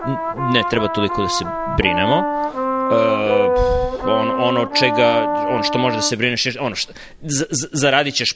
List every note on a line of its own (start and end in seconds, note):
0.00 0.36 E4
0.36 0.73 F4
0.74 1.08 E4
1.08 1.44 F4
1.44 1.80 E4
1.82 2.53 D4
2.53 3.25 C4
3.26 3.99 B3
4.00 4.70 C4
4.70 6.14 D4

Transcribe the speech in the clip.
ne treba toliko da se brinemo. Uh, on, ono čega, ono što može da se brineš, ono što, z, z, zaradit ćeš